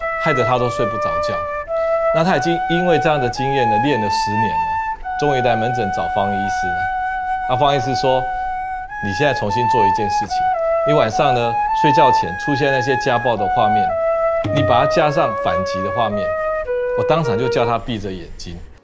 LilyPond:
\new Staff \with { instrumentName = "flute" } { \time 4/4 \tempo 4 = 108 e''4 d''2 e''4 | fis''2 gis''4 a''4~ | a''4 fis''2.~ | fis''1 |
gis''4 a''4 gis''8 fis''8 e''4 | fis''8 gis''8 a''4 gis''2 | fis''4 e''4 dis''4 cis''4~ | cis''4 dis''4 b'4 ais'4 | }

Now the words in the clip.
害得他都睡不着觉。那他已经因为这样的经验呢，练了十年了，终于来门诊找方医师了。那方医师说：“你现在重新做一件事情，你晚上呢睡觉前出现那些家暴的画面，你把它加上反击的画面。我当场就叫他闭着眼睛，